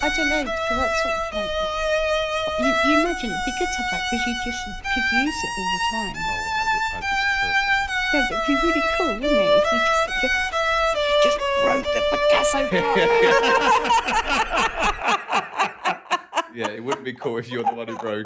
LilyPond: \new Staff \with { instrumentName = "violin" } { \time 4/4 \tempo 4 = 137 fis''4 e''2 dis''4~ | dis''2 e''4 fis''4~ | fis''2. g''4 | ais''2 a''2 |
g''2 fis''4 e''4~ | e''4 d''4 e''4 fis''4 | e''4 d''4 cis''4 d''4~ | d''4 ais'2. | }